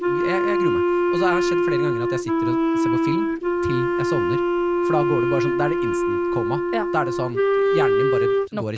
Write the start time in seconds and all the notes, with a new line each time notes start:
0.00 F4
2.24 E4
3.40 F4
7.33 G4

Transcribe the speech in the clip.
jeg, jeg gruer meg. Og så har det skjedd flere ganger at jeg sitter og ser på film til jeg sovner. For da går det bare sånn Da er det instant coma. Ja. Da er det sånn Hjernen din bare går